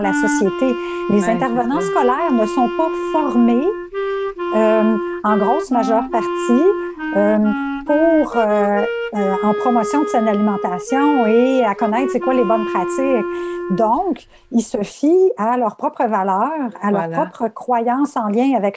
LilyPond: \new Staff \with { instrumentName = "clarinet" } { \time 4/4 \tempo 4 = 138 d'4 f'2. | g'4 f'2.~ | f'4 g'4 f'2 | g'4 c'4 f'2 |
dis'4 cis'4 dis'4 ais'8 gis'8 | ais'4 gis'2.~ | gis'4 ais'2 gis'8 fis'8 | f'1 | }